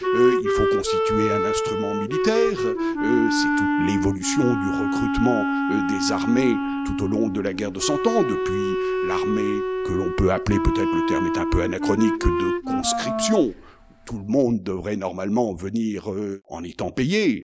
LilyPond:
\new Staff \with { instrumentName = "clarinet" } { \time 4/4 \tempo 4 = 143 fis'4 g'4 a'2~ | a'4 fis'8 g'8 fis'8 e'8 d'4~ | d'2 cis'2~ | cis'1~ |
cis'2~ cis'8 fis'4.~ | fis'1~ | fis'4 e'2. | d'8 e'8 f'4 c'8 ais8 a4 | }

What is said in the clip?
il faut constituer un instrument militaire. c'est toute l'évolution du recrutement des armées tout au long de la guerre de Cent Ans, depuis l'armée que l'on peut appeler peut-être le terme est un peu anachronique de conscription. Tout le monde devrait normalement venir euh, en étant payé.